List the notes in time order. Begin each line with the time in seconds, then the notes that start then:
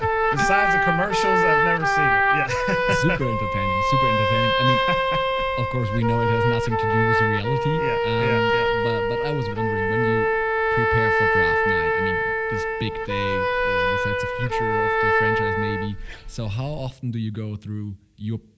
0.00 A4
0.36 G4
1.09 A4
1.80 G4
2.48 B4
3.20 C5
6.01 A#4
6.69 A4
7.43 A#4
9.56 A4
13.08 B4
14.50 A4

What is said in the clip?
Besides the commercials, I've never seen it. Yeah. super entertaining. Super entertaining. I mean, of course, we know it has nothing to do with reality. Yeah. Um, yeah. Yeah. But but I was wondering when you prepare for draft night? I mean, this big day uh, decides the future of the franchise, maybe. So, how often do you go through your